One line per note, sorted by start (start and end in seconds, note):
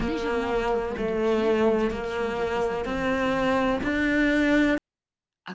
0.00 0.95 A#3
0.97 1.90 A3
1.90 2.85 A#3
2.85 3.80 C4
3.83 4.78 D4